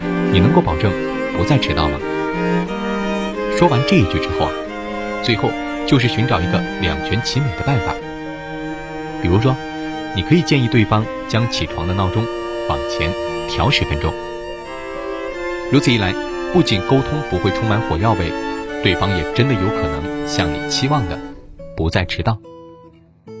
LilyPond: <<
  \new Staff \with { instrumentName = "violin" } { \time 4/4 \tempo 4 = 90 g'4 c''2 ais'4 | dis''4 c''8 d''8 dis''4 f''4~ | f''4 g''2 f''4 | g''1~ |
g''4 gis''8 ais''2~ ais''8~ | ais''2. a''4~ | a''4 g''2 a''4 | fis''4 e''4 fis''2 | }
  \new Staff \with { instrumentName = "violin" } { \time 4/4 d'4 g'4 dis'8 f'8 g'8 gis'8 | ais'4 gis'4 g'4 c''4 | ais'1~ | ais'1~ |
ais'8 c''4 d''2~ d''8~ | d''2 c''2 | d''2 c''8 ais'8 a'4~ | a'1 | }
  \new Staff \with { instrumentName = "viola" } { \time 4/4 b4 c'4. d'8 dis'4 | ais8 dis'2.~ dis'8 | d'4 dis'2~ dis'8 d'8 | dis'1~ |
dis'4. f'2~ f'8~ | f'2 g'4 f'4~ | f'2 e'2 | d'4 cis'4 d'4 cis'4 | }
  \new Staff \with { instrumentName = "cello" } { \time 4/4 f4 dis4 gis4 dis8 f8 | g4 gis8 ais8 c'8 ais8 gis4 | ais4 dis8 f8 g8 dis8 ais4 | dis2.~ dis8 dis'8~ |
dis'8 c'4 ais2~ ais8~ | ais2 e'4 f'8 e'8 | d'8 c'8 ais4 c'4 cis'4 | d'4 a4 d2 | }
>>